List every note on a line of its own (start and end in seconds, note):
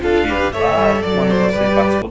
0.00 0.52 D4
0.00 0.25 F4
0.00 0.28 A4
0.00 0.52 F5
0.28 0.53 G4
0.28 0.52 B4
0.52 0.77 A3
0.52 1.55 A4
0.52 1.02 C#5
0.52 1.03 E5
0.77 1.02 G3
1.02 1.53 F#3
1.02 1.27 D5
1.02 2.02 D5
1.29 1.51 C5
1.51 2.02 G3
1.51 2.02 G4
1.51 2.02 B4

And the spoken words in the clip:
que lá quando você participou